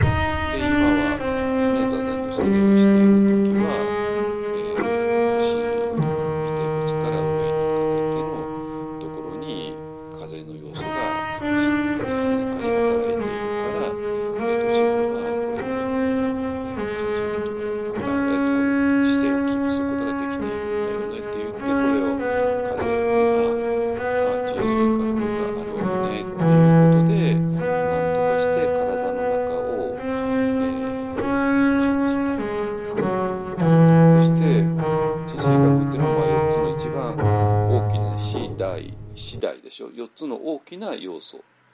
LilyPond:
\new Staff \with { instrumentName = "double bass" } { \time 4/4 \tempo 4 = 50 dis'8 d'8 c'4 g4 gis4 | ais4 dis2.~ | dis4 dis'8 d'8 c'8 ais8 gis4 | ais4 c'4 gis4 cis'4~ |
cis'4 gis4 cis'8 b8 ais4 | b8 a8 gis8 fis8 e4 b4~ | b4 c'4 cis'4 gis8 fis8 | e4 dis8 cis8 dis4 gis,4 | }